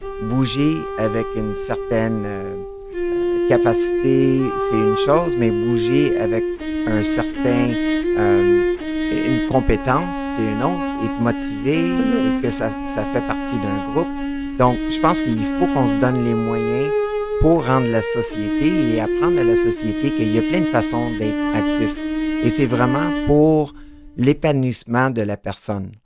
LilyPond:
\new Staff \with { instrumentName = "viola" } { \time 4/4 \tempo 4 = 82 g'1 | f'2 g'4 f'4~ | f'4 dis'4 cis'8 dis'8 f'4 | dis'4 cis'2. |
c'4 cis'2. | dis'4 cis'4 gis'2 | ais'4 dis'4 f'4 dis'4~ | dis'4 d'4 dis'4 d'4 | }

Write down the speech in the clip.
bouger avec une certaine euh, euh, capacité, c'est une chose, mais bouger avec un certain, euh, une compétence, c'est une autre. Être motivé, mm-hmm. et que ça, ça, fait partie d'un groupe. Donc, je pense qu'il faut qu'on se donne les moyens pour rendre la société et apprendre à la société qu'il y a plein de façons d'être actif. Et c'est vraiment pour l'épanouissement de la personne.